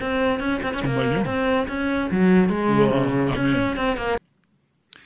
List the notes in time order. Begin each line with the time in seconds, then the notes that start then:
0.00 C4
0.39 C#4
0.63 C4
0.73 C#4
0.85 A#3
1.25 C4
1.68 C#4
2.11 F#3
2.49 G#3
2.90 C#3
3.35 C#4
3.76 C4
3.97 A#3